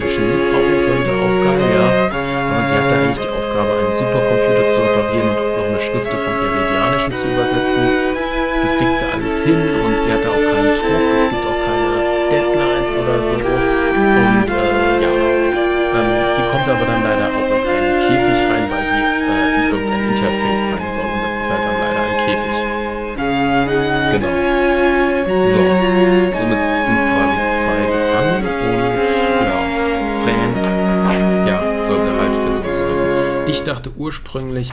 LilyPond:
<<
  \new Staff \with { instrumentName = "violin" } { \time 4/4 \tempo 4 = 57 cis''4. dis''8 f''4 dis''4~ | dis''4.~ dis''16 e''4 fis''4 gis''16~ | gis''8. a''2.~ a''16~ | a''8. g''4 f''8 g''4.~ g''16~ |
g''8. f''4 g''8 gis''8 ais''4 gis''16~ | gis''2 f''8 fis''8 gis''4 | ais''4 gis''4. fis''8 f''4~ | f''4 dis''2 cis''4 | }
  \new Staff \with { instrumentName = "violin" } { \time 4/4 gis'4 ais'8 c''8 cis''4 c''4~ | c''4.~ c''16 cis''4 b'4~ b'16~ | b'8. a'2 d''4~ d''16~ | d''8. g'4 c''4 d''4 c''16~ |
c''4~ c''16 ais'2~ ais'8 c''16~ | c''2 gis'4 cis''4~ | cis''2 c''4 gis'4 | ais'2 gis'8 fis'8 f'4 | }
  \new Staff \with { instrumentName = "viola" } { \time 4/4 f'4 fis'4 gis'2~ | gis'2~ gis'8. fis'4 e'16~ | e'4.~ e'16 d'8 e'8 f'4~ f'16~ | f'8. e'4 f'2 dis'16~ |
dis'8. f'4 dis'2~ dis'16~ | dis'2 cis'8 dis'8 f'4 | fis'8 f'8 dis'8 cis'8 dis'4 cis'4~ | cis'2 c'4 gis4 | }
  \new Staff \with { instrumentName = "cello" } { \time 4/4 cis'4 fis4 cis4 gis4~ | gis4.~ gis16 cis'4 dis'4 e'16~ | e'8. cis'4 d'8 c'8 ais4~ ais16~ | ais16 a8 ais8 g8 a4 ais4 c'16~ |
c'8. d'4 dis'4 g4 gis16~ | gis2 cis4 cis'4 | fis4 gis2 cis'8 c'8 | ais8 gis8 fis4 gis4 cis4 | }
>>